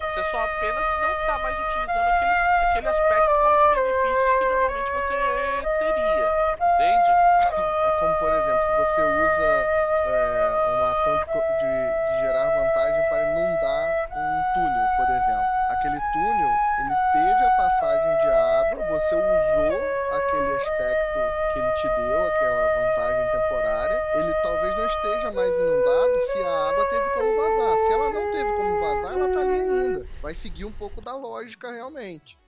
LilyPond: \new Staff \with { instrumentName = "flute" } { \time 4/4 \tempo 4 = 64 dis''2 f''4 dis''8 d''8 | c''4 cis''4 dis''4 f''4 | dis''1 | e''2. fis''4~ |
fis''4 gis''4 fis''4 e''4 | dis''4 cis''4 dis''2~ | dis''2. b'4 | cis''4 a'4 gis'4 fis'4 | }